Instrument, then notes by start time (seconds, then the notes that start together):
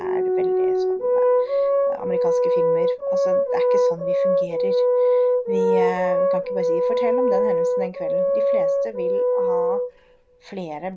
horn
0.00 F#4
0.99 B4
1.46 C#5
1.99 B4
2.99 C#5
3.46 B4
3.98 C#5
4.49 B4
5.45 A#4
5.93 C#5
6.43 B4
7.92 C#5
8.93 B4